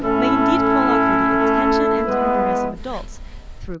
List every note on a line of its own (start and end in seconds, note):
0.00 1.37 A2
0.00 2.05 C#4
0.00 2.75 E4
0.00 2.05 A4
1.38 2.06 A3
2.05 2.74 G#3
2.05 2.74 B3
2.05 2.73 B4